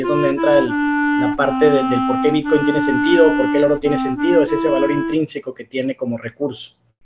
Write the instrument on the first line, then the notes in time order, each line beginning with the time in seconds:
clarinet
0.00 F4
0.34 E4
0.67 D4
1.37 C4
2.41 D4
3.81 C4
4.15 D4
4.45 E4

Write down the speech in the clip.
es donde entra la parte del por qué Bitcoin tiene sentido, por qué el oro tiene sentido, es ese valor intrínseco que tiene como recurso.